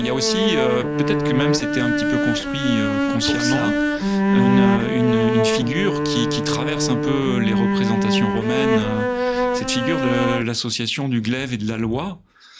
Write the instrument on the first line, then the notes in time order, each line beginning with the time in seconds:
cello
0.00 A3
0.82 D3
1.60 D4
2.43 C#4
3.20 D4
4.00 G3
4.81 A3
5.61 D3
7.24 G3
8.41 A3
8.81 B3
9.61 C4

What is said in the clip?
Il y a aussi, euh, peut-être que même c'était un petit peu construit euh, consciemment, une, une, une, figure qui, qui, traverse un peu les représentations romaines, euh, cette figure de l'association du glaive et de la loi,